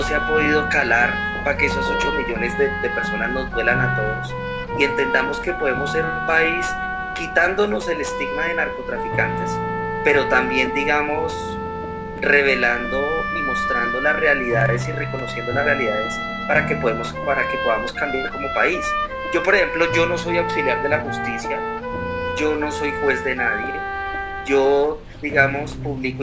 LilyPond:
\new Staff \with { instrumentName = "oboe" } { \time 4/4 \tempo 4 = 77 fis'4 gis'4 ais'4 gis'4~ | gis'8 fis'4 b'8 ais'4 fis'4~ | fis'2 b'4. a'8~ | a'1 |
d''2. e''4~ | e''2 c''4 f''8 e''8 | d''8 c''8 b'4 a'4 g'8 a'8 | b'4 a'4 g'2 | }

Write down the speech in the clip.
se ha podido calar para que esos 8 millones de, de personas nos duelan a todos y entendamos que podemos ser un país quitándonos el estigma de narcotraficantes, pero también digamos revelando y mostrando las realidades y reconociendo las realidades para que, para que podamos cambiar como país. Yo, por ejemplo, yo no soy auxiliar de la justicia, yo no soy juez de nadie, yo, digamos, publico